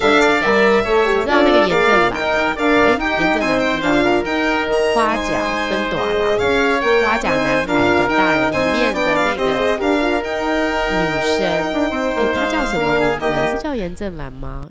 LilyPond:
<<
  \new Staff \with { instrumentName = "violin" } { \time 4/4 \tempo 4 = 141 f''4 e''2 d''4 | f''4 g''4 f''4 g''4 | gis''8 g''8 f''4 g''4 ais''4 | gis''2 dis''4 f''4 |
g''4 gis''4 f''4 g''4 | gis''4 g''8 f''8 dis''4 f''4 | g''1~ | g''4 f''2 dis''4 | }
  \new Staff \with { instrumentName = "oboe" } { \time 4/4 e''8 d''4. cis''4 a'4 | d''4 ais'4 d''4 g'4 | c''4. ais'2~ ais'8 | c''2. cis''4~ |
cis''4 c''4 ais'2 | c''4 d''4 c''4 ais'4~ | ais'1 | c''2 ais'8 gis'8 g'4 | }
  \new Staff \with { instrumentName = "horn" } { \time 4/4 a'4 ais'4 a'8 g'8 f'4 | gis'8 f'8 dis'4 ais'4 dis'4~ | dis'4 f'4 dis'2~ | dis'2 gis'2 |
ais'4 dis'4 f'4 dis'4~ | dis'4 d'4 g'8 gis'8 g'8 f'8 | dis'1~ | dis'2 d'4 ais4 | }
  \new Staff \with { instrumentName = "bassoon" } { \time 4/4 d'4 g4 a4 d'4 | ais4 dis'4 d'4 dis'4 | c'4 d'4 dis'4 dis4 | gis2. cis'4 |
ais4 c'4 d'4 dis'4 | c'4 b4 c'4 d'4 | dis'2 dis4 dis'8 d'8 | c'8 ais8 gis4 ais4 dis4 | }
>>